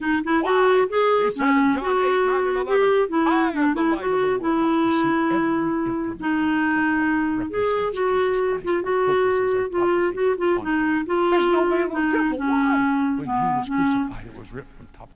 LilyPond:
\new Staff \with { instrumentName = "clarinet" } { \time 4/4 \tempo 4 = 136 dis'8 e'8 fis'4 gis'4 cis'4 | fis'2 g'4 e'4 | d'8 e'8 fis'4 e'2~ | e'2 dis'2~ |
dis'4 gis'4 fis'4. f'8 | fis'2 f'4 fis'8 f'8 | dis'4 f'2 dis'4 | cis'2 b4 cis'4 | }